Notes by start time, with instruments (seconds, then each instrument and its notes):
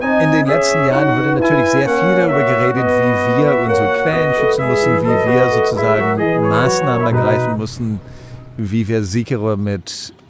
0.00 tuba C4, trombone D#4, horn D#5, trumpet G#5
0.45 tuba C#4, trombone G#4, horn C#5, trumpet E5
0.91 tuba D#4, trombone F#4, trumpet F#5
1.16 horn B4
1.38 tuba E4, trombone E4, trumpet G#5
1.83 tuba A#3, trombone C#4, horn C#5, trumpet F#5
2.27 trombone F#4, trumpet E5
2.73 tuba B3, horn B4, trumpet D#5
3.46 trumpet E5
3.66 tuba A#3, horn C#5, trumpet F#5
4.11 tuba B3, horn B4, trumpet D#5
4.37 tuba A3
4.57 tuba G#3, trombone G#4, trumpet E5
4.82 tuba E3
5.04 tuba F#3, trombone A4, trumpet D#5
5.26 tuba B3, trombone F#4
5.50 tuba A3
5.74 tuba G#3, trombone E4, trumpet E5
5.96 tuba F#3, trombone F#4, horn A#4
6.17 tuba E3, trombone G#4, horn B4, trumpet D#5
6.42 trumpet C#5
6.63 tuba F#3, trombone F#4
6.88 horn A#4
6.99 trombone E4
7.09 tuba B2, trombone D#4, horn F#4, trumpet B4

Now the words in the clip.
in den letzten Jahren wurde natürlich sehr viel darüber geredet, wie wir unsere Quellen schützen müssen, wie wir sozusagen Maßnahmen ergreifen müssen, wie wir sicherer mit